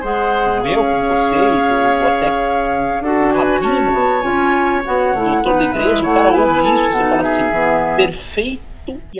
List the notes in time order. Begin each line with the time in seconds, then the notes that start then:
0.00 G#3 G#4 C5 F#5
0.62 C#4 C#5 F5
3.00 D4 F#4 A4 F#5
3.31 B4 G#5
3.60 C#4 C#5 A5
3.93 B3
4.21 C#4 F4 G#5
4.84 B3 F#4 F#5
5.14 A3 E4
5.42 B3 D#4 B4
5.72 G#3 E4 E5
6.02 A3 C#5 F#5
6.32 B3 B4 G#5
6.63 A4
6.90 B2 F#5
6.96 D#4
7.21 G#4 E5
7.51 E3 B3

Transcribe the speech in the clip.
como eu, como você, Igor, ou até para um, um, rabino, para um, um, um doutor da igreja, o cara ouve isso e você fala assim, perfeito e